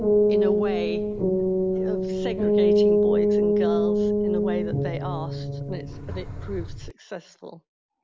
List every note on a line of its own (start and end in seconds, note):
0.00 1.18 G#3
1.20 2.37 F#3
2.37 4.72 G#3
4.72 5.89 C#3